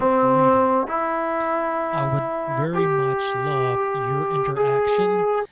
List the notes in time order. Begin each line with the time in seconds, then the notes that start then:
0.00 C4
0.87 E4
2.74 G4
4.55 G#4